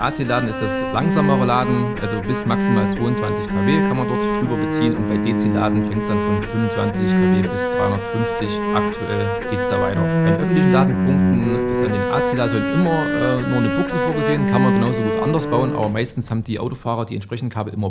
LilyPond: \new Staff \with { instrumentName = "cello" } { \time 4/4 \tempo 4 = 121 dis'8 d'8 c'4 g4 gis4 | ais8 gis8 g4 gis4 g4 | gis4 dis4 gis,2 | gis4 ais4 fis4 b4 |
ais4 gis4 ais4 b4 | e4 fis4 fis,4 b,4 | b4 cis'4 d'4 cis'4 | b8 a8 g4 a4 d4 | }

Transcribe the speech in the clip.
AC-Laden ist das langsamere Laden, also bis maximal 22 kW kann man dort drüber beziehen. Und bei DC-Laden fängt es dann von 25 kW bis 350. Aktuell geht es da weiter. Bei den öffentlichen Ladenpunkten ist an den AC-Laden immer äh, nur eine Buchse vorgesehen. Kann man genauso gut anders bauen, aber meistens haben die Autofahrer die entsprechenden Kabel immer